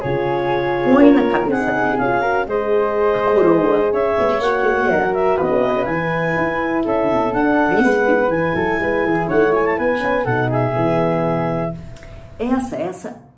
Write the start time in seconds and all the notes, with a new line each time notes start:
0.00 C#3 F4 G#4 C#5
0.98 A#3 A#4
1.47 C4 D#4 G#4 F#5
1.97 C#4 F4 F5
2.20 F#4 A#4
2.46 G#3 G#4 C5 D#5
3.92 C#4 C#5 E5
4.18 B3
4.39 A#3 F#4 F#5
4.89 F#3 A#4
5.14 E5
5.36 B3 B4 D#5
5.85 E3 E4 G#5
6.36 E4
6.84 C#4 A4 E5
7.32 D4 F#5
7.82 G#3 B3 B4
8.28 E3 E4 G#5
8.54 F#3 A4
8.79 G#3 B4
9.04 E3 G#4
9.28 A3 C#5 F#5
9.54 G#5
9.65 A5
9.77 B3 B4 G#5
9.98 C#4
10.24 B2 D#4 A4 F#5
10.49 G#4 E5
10.72 E3 B3